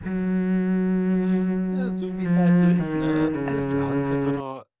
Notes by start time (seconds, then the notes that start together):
0.05 F#3
2.23 F3
2.79 D#3
3.34 C#3